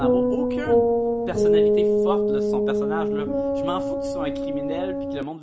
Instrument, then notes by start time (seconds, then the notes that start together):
tuba
0.00 B3
0.66 A#3
1.34 G#3
3.26 C#4